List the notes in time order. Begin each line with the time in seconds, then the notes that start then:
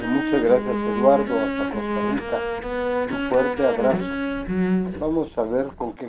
0.00 D#4
0.47 G#3
1.27 C#4
1.72 G#3
2.18 A#3
2.62 B3
3.11 C#4
3.34 B3
3.57 A#3
3.79 G#3
3.92 F#3
3.99 C#4
4.47 F#3